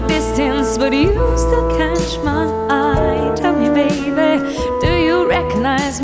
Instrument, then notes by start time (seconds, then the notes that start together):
bassoon
0.00 A3
1.14 E3
2.29 A3
3.39 D4
3.96 C#4
4.54 B3